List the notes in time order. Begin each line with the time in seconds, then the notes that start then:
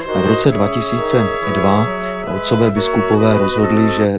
0.00 D#3 F#4 C5
0.06 D#5
0.48 C#3 G#4 C#5 E5
0.95 D#3
1.40 E3
1.84 F#3
2.26 G#3 B4
2.74 A#3 F#4 C#5
3.16 B3 B4 D#5
3.60 C4 A4